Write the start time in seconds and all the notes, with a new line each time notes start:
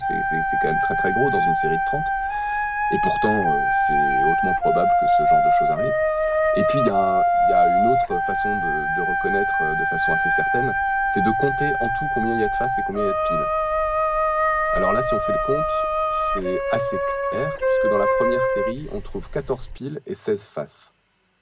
0.00 G5
2.29 G#5
3.44 G5
4.59 F5
5.75 D#5
6.91 F5
8.09 G5
12.94 D#5
16.42 C#5
17.60 C5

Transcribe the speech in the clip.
C'est c'est- c'est quand même très très gros dans une série de 30. Et pourtant, euh, c'est hautement probable que ce genre de choses arrive. Et puis, il y, y a une autre façon de, de reconnaître euh, de façon assez certaine, c'est de compter en tout combien il y a de faces et combien il y a de piles. Alors là, si on fait le compte, c'est assez clair, puisque dans la première série, on trouve 14 piles et 16 faces.